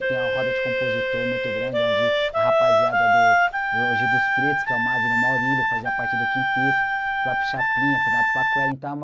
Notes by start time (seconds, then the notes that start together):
0.00 C5
1.72 D5
2.33 E5
2.91 F5
3.51 G5
4.65 A5
5.84 G5
7.57 A5